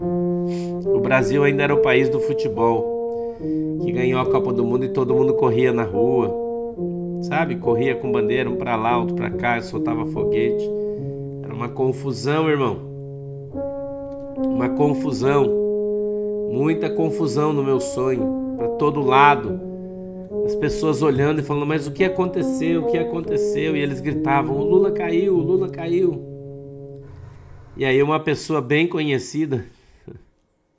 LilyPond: \new Staff \with { instrumentName = "tuba" } { \time 4/4 \tempo 4 = 71 f4 g4 a4 ais4 | dis8 f8 g4 a4 ais4 | f4 ais8 gis8 fis8 f8 fis8 dis8 | gis4 cis2. |
cis'4 c'4 gis2~ | gis4 cis'8 c'8 ais8 gis8 fis4 | gis4 cis4 cis'8 c'8 ais8 gis8 | fis8 dis8 gis4 cis2 | }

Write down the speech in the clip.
o Brasil ainda era o país do futebol, que ganhou a Copa do Mundo e todo mundo corria na rua sabe? Corria com bandeira um para lá, outro para cá, soltava foguete. Era uma confusão, irmão. Uma confusão. Muita confusão no meu sonho, para todo lado. As pessoas olhando e falando: "Mas o que aconteceu? O que aconteceu?" E eles gritavam: "O Lula caiu, o Lula caiu". E aí uma pessoa bem conhecida